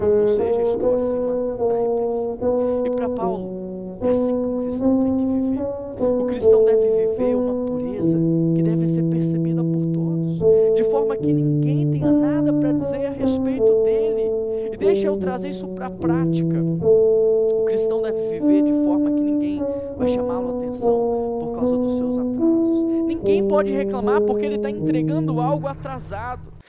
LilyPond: \new Staff \with { instrumentName = "tuba" } { \time 4/4 \tempo 4 = 75 gis8 ais8 b4 ais4 b4 | fis4 b4 c'4 cis'8 b8 | a4 b4 e2~ | e4 a4 d4 d'4 |
cis'8 c'8 a4. g8 fis4 | e4 a2 d'4~ | d'8 cis'8 b4 ais4 b4 | e'4 g4 gis4 dis4 | }